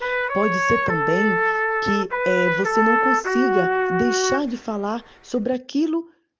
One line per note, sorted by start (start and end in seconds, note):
0.00 0.29 B4
0.29 0.88 C#5
0.88 2.07 A4
2.10 2.64 B4
2.64 3.24 A4
3.25 4.44 F#4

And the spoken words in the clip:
Pode ser também que é, você não consiga deixar de falar sobre aquilo